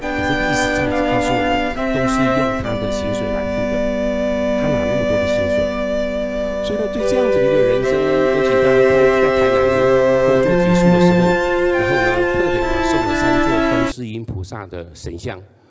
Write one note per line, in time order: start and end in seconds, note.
0.00 1.75 B3
0.00 1.74 D4
0.00 6.96 G4
0.00 0.87 G5
0.90 1.76 F5
1.75 2.62 C4
1.75 2.63 E5
2.62 7.84 G3
2.62 6.99 B3
2.62 7.82 D5
6.98 10.47 G4
6.98 7.83 B4
7.82 9.58 C4
7.82 13.05 C5
7.82 10.42 E5
9.59 10.46 C3
10.45 11.31 F3
10.45 13.06 F4
10.45 11.72 A5
11.31 12.61 F4
11.72 12.16 G5
12.22 13.92 A5
12.61 13.05 E4
13.05 13.49 D4
13.05 13.92 E4
13.05 13.92 E5
13.49 13.92 C#4